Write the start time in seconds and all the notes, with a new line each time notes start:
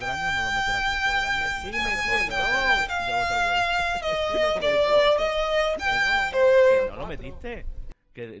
0.00 G5
1.71 G#5
2.30 G5
2.88 F5
4.01 D#5
4.61 D5
5.18 D#5
5.78 G5
6.32 C5